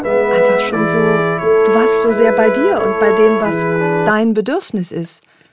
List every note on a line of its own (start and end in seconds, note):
0.00 0.71 G#3
0.00 0.72 B3
0.00 0.68 B4
0.00 0.71 E5
0.71 1.39 E3
0.71 3.79 E4
0.71 1.38 G#4
0.71 1.38 D5
1.38 2.08 A3
1.38 2.07 A4
1.38 2.06 C#5
2.08 2.76 G#3
2.08 2.75 B4
2.08 2.77 B4
2.75 3.42 A3
2.75 3.43 A4
2.75 3.43 C#5
3.42 4.11 E3
3.42 4.11 G#4
3.42 4.11 B4
3.79 4.11 D4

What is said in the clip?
einfach schon so, du warst so sehr bei dir und bei dem, was dein Bedürfnis ist.